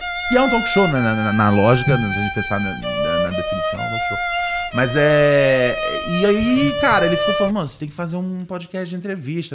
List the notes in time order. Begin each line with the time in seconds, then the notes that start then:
0.00 F5
0.94 G5
2.82 D5
3.30 D#5
3.77 F5
4.71 D#5
6.55 D5